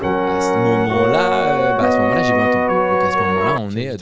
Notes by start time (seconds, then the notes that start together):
0.00 F#3 C#4 A#4 F#5
0.89 A#3 F#4 C#5
1.79 B3 D#5
2.28 B4
2.68 F#3 C#5
3.14 A#4
3.40 E4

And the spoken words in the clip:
À ce moment-là, euh, bah, à ce moment-là, j'ai 20 ans. Donc à ce moment-là, on Ok, est 8 ans.